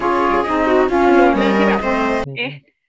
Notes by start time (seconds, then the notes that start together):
0.00 C#4 F4 G#4 C#5
0.42 D#4 D#5
0.48 C4
0.66 F#4
0.89 C#4 F4 F5
1.33 G3 A#4 D#5
1.81 A3 C4 C5